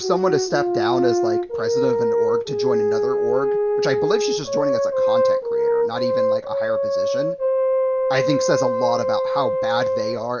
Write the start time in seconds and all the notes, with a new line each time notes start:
0.00 F#4
0.47 F4
1.49 A#4
2.45 G#4
4.44 C#5
4.91 C5
5.42 A#4
5.92 C5
6.42 C#5
7.39 C5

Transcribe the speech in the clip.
someone to step down as like president of an org to join another org, which I believe she's just joining as a content creator, not even like a higher position, I think says a lot about how bad they are